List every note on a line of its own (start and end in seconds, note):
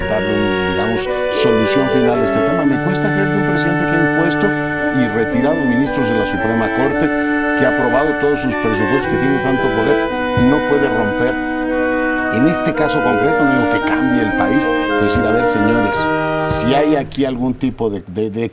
0.00 1.05 F#3
0.00 1.58 F#4
0.00 1.04 A#4
0.00 1.06 C#5
1.04 1.32 B3
1.04 2.10 B4
1.04 2.11 D5
1.33 1.60 A3
1.60 1.87 G3
1.60 2.12 G4
1.87 2.12 A3
2.11 2.36 G3
2.11 2.65 C#4
2.11 5.84 A4
2.11 2.64 E5
2.36 2.62 A3
2.62 4.75 D3
2.62 6.37 D4
2.70 5.33 F#5
4.80 5.29 D4
5.29 5.83 C4
5.29 5.85 A5
5.84 6.35 B3
5.84 6.37 B4
5.84 6.91 G5
6.35 6.88 C#4
6.35 6.90 E4
6.35 8.50 A4
6.90 9.02 D4
6.90 8.48 D4
6.90 8.50 F#5
8.48 9.54 F#4
8.48 8.76 D5
8.48 9.02 A5
8.77 9.02 C5
9.02 9.29 E3
9.02 11.67 B4
9.02 10.08 G5
9.29 9.56 F#3
9.56 9.82 G3
9.56 10.08 E4
9.82 10.08 A3
10.08 12.74 B3
10.08 13.26 D#4
10.08 11.66 F#5
11.66 12.74 F#4
11.66 12.20 B4
12.23 12.73 D#5
12.73 13.00 A#3
12.73 13.26 B4
12.73 13.80 F5
13.03 13.26 G#3
13.26 13.79 A#3
13.26 13.80 D4
13.26 14.32 A#4
13.80 15.38 D#4
13.80 14.07 D#4
13.80 14.86 G5
14.07 14.30 D4
14.30 14.57 C4
14.36 15.39 C5
14.62 14.86 A#3
14.86 15.38 G#3
14.86 15.94 F5
15.38 15.92 A#3
15.38 15.91 D4
15.38 16.98 A#4
15.93 17.01 D#3
15.93 16.99 G4
15.93 17.00 D#5